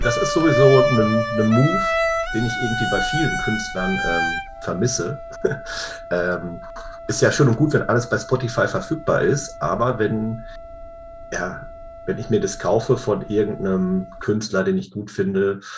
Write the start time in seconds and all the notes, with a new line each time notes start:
0.02 D5
1.51 E5
2.26 F#5
3.75 G5
4.46 E5